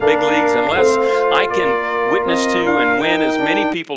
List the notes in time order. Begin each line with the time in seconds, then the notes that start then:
0.00 A#3 D4 A#4 F5
0.75 A3 C4 C5
1.10 F4
1.49 A#3 A#4 D5
2.25 C4 D#5
2.64 D4 F5
3.00 D#4 G5
3.37 D4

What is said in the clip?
big leagues, unless I can witness to and win as many people